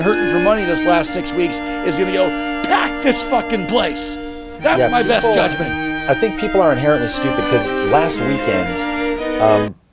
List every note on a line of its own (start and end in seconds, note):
0.00 0.54 D4
0.00 0.52 F4
0.00 7.13 A#4
0.00 0.51 G#5
0.53 1.05 D#4
0.53 1.04 D#4
0.53 1.04 G5
1.04 4.59 A#3
1.04 4.59 D4
1.04 4.60 F5
4.59 6.11 D#3
4.59 7.13 D#4
4.59 6.37 G5
6.12 6.88 D#4
6.37 6.62 F5
6.62 8.14 G5
6.88 7.12 D4
7.12 7.37 C4
7.12 7.65 D4
7.12 7.63 D5
7.40 7.64 B3
7.63 7.88 C4
7.63 8.67 D#4
7.63 8.14 G4
7.88 8.13 A#3
8.13 8.38 G#3
8.13 8.65 C5
8.13 9.17 F5
8.41 8.66 A3
8.65 9.17 A#3
8.65 9.19 D4
8.65 9.42 A#4
9.17 9.68 B3
9.17 9.68 D#4
9.17 9.68 D#5
9.43 9.68 G#4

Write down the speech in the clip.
hurting for money this last six weeks is going to go pack this fucking place. That's Yeah, my best judgment. I think people are inherently stupid because last weekend, um,